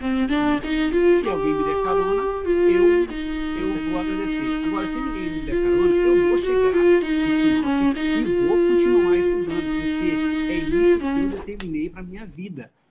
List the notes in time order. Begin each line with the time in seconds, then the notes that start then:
0.00 C4
0.29 D4
0.63 D#4
0.91 F4
1.24 G4
2.45 F4
3.10 D#4
5.50 F4
6.43 F#4
6.73 F4
7.02 D#4
7.63 C#4
7.96 D#4
8.24 F4
9.49 D#4
10.71 F4
11.00 C#4